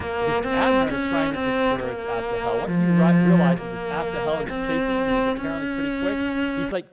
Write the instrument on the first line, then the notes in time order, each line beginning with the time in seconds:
cello
0.00 A#3
0.43 C4
0.90 C#4
1.34 C4
1.79 A#3
2.67 F3
3.57 A#3
4.49 C4
5.36 C#4